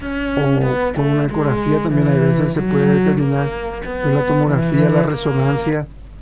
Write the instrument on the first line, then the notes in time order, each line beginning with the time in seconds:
cello
0.01 C#4
0.62 B3
0.96 A3
1.30 G#3
1.90 E3
2.57 F#3
3.18 A#3
3.85 B3
4.47 E3
5.09 A#3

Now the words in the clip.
o con una ecografía también hay veces se puede determinar pero la tomografía, la resonancia